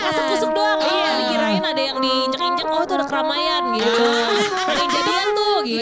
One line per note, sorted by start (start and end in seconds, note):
0.00 1.89 D#4
1.93 2.38 C4
2.38 2.62 F4
2.63 2.86 D#4
2.87 3.11 C#4
3.11 3.34 D#4
3.35 3.80 F4
3.80 4.27 A#4
4.27 4.50 G#4
4.50 4.74 F#4
4.77 5.23 F4
5.23 5.67 G#4